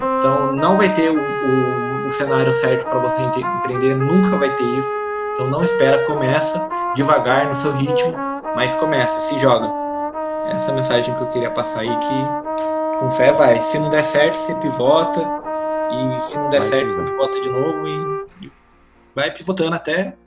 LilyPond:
\new Staff \with { instrumentName = "trombone" } { \time 4/4 \tempo 4 = 105 c'4 dis'4 gis'2 | ais'4 dis'4 f'8 g'8 gis'4~ | gis'4.~ gis'16 ais'4 dis'4 f'16~ | f'16 dis'8 cis'4 b8 cis'8 dis'4~ dis'16~ |
dis'8. d'4 dis'2~ dis'16~ | dis'8. d'4 dis'2~ dis'16~ | dis'2 d'4 dis'4~ | dis'8 d'8 g'2. | }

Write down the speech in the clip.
Então, não vai ter o, o, o cenário certo para você empreender, nunca vai ter isso. Então, não espera, começa devagar no seu ritmo, mas começa, se joga. Essa é a mensagem que eu queria passar aí, que com fé vai. Se não der certo, você pivota, e se não der vai certo, você pivota de novo e, e vai pivotando até...